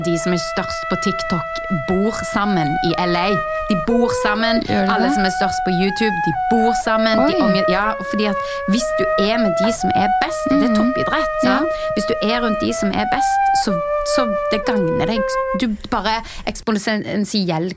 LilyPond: \new Staff \with { instrumentName = "flute" } { \time 4/4 \tempo 4 = 123 e''1~ | e''4 fis''4 dis''2 | b'4 e''8 fis''2~ fis''8 | gis''4 fis''4 e''4 dis''4 |
cis''2 dis''4 e''4 | fis''4 dis''2.~ | dis''2 e''8 fis''8 g''4 | d''2 b'4 c''4 | }